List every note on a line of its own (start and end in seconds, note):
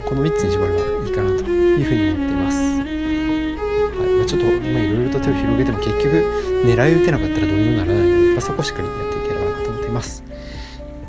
0.00 1.06 G#4
1.06 1.42 F#4
1.46 1.81 F4
1.81 2.15 D#4
2.15 2.85 C#4
2.85 3.56 D#4
3.56 3.92 G#4
3.93 4.28 F#4
4.30 4.61 F4
4.61 4.97 D#4
5.02 5.73 C#4
5.73 6.43 G#4
6.43 6.78 F#4
6.81 7.13 F4
7.13 7.84 D#4
7.85 8.39 F4
8.40 8.58 G4
8.58 10.01 G#4